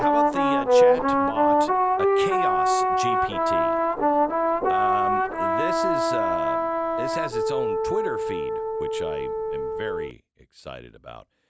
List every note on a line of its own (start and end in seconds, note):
0.00 0.32 D4
0.32 0.64 C#4
0.64 0.98 B3
1.01 1.34 C#4
1.34 1.67 D4
1.67 1.98 F#4
1.98 2.30 G4
2.30 3.30 F#4
3.31 3.97 E4
3.99 4.28 D4
4.28 4.62 E4
4.64 5.30 F#4
5.31 7.31 E4
7.31 10.11 A4